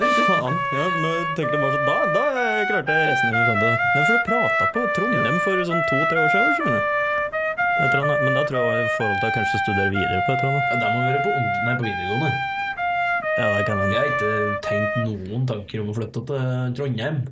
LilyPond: \new Staff \with { instrumentName = "trumpet" } { \time 4/4 \tempo 4 = 127 d''4 cis''2 d''4~ | d''4 fis''4 g''4 f''8 e''8 | f''4 e''4 d''2 | e''4 f''4 d''4. dis''8 |
f''4 d''4 dis''4 g''4~ | g''4 f''2.~ | f''4 g''2 f''4 | dis''4 d''2 dis''4 | }